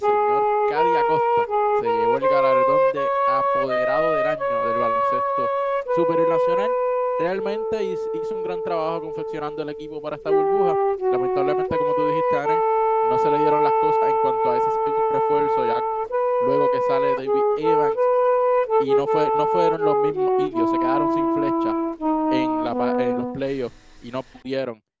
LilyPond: \new Staff \with { instrumentName = "saxophone" } { \time 4/4 \tempo 4 = 82 gis'4 ais'4 gis'8 ais'8 c''4 | cis''4 dis''4 cis''2 | b'2 a'2~ | a'2 g'4 fis'4 |
b'4 a'2.~ | a'2 b'4. gis'8 | a'8 b'4 a'16 gis'16 a'4 gis'8 fis'8 | e'2 dis'4 b4 | }